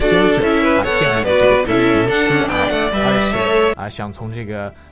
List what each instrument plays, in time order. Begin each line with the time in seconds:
0.00 cello D4, viola F#4, violin A4 D5
0.42 cello C#4, viola E4, violin E5
0.62 violin B4
0.82 cello B3, viola A4, violin C#5 F#5
1.03 cello A3
1.23 cello B3, viola F#4, violin B4 D5
1.64 cello C#4, viola E4, violin A4 E5
2.08 viola D4, cello D4, violin F#5
2.29 cello C#4
2.49 cello B3, violin D5 G5
2.69 cello A3, violin F#5
2.91 cello G3, viola B4, violin E5
3.31 cello A3, viola A4, violin C#5